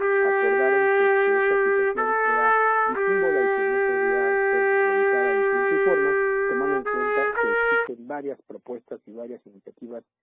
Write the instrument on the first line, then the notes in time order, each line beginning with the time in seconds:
trumpet
0.00 G4
1.96 A4
2.95 G4
6.85 G#4
7.36 A#4